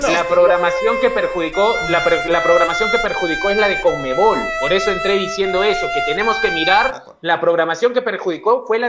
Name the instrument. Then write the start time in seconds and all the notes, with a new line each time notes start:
violin
0.02 C5
1.52 F5
2.31 E5
2.68 F5
3.07 G5
3.86 E5
5.43 F5
6.18 G5